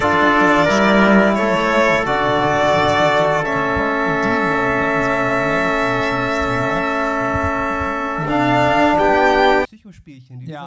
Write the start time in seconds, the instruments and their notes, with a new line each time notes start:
0.00 cello D4, trombone F4, trumpet A4, violin D5
0.64 cello G3, trombone E4, trumpet A#4
1.34 cello A3, trumpet A4, violin C#5
2.05 cello D3, trombone F#4, violin D5
3.43 cello A3, trombone C#4, violin E5
8.27 cello D4, trombone D4, violin F5
8.98 cello B3, trumpet G4, violin G5